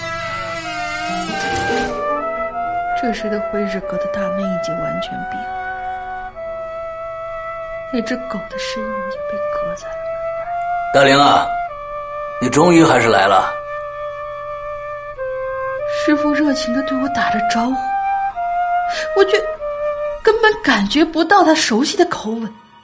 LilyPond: \new Staff \with { instrumentName = "flute" } { \time 4/4 \tempo 4 = 95 e''4 f''4 g''4 d''8 e''8 | f''4 e''4 d''4 e''4 | fis''2 e''2~ | e''4. c''4 d''4 e''8~ |
e''8 f''2 d''4.~ | d''1 | c''4 d''4 dis''4 f''4 | g''4 f''4 dis''4 d''4 | }